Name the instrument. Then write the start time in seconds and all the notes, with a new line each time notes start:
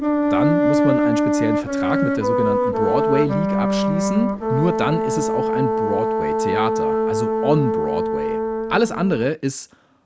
bassoon
0.00 D4
1.64 C#4
2.20 B3
2.72 A3
3.27 G3
4.39 A3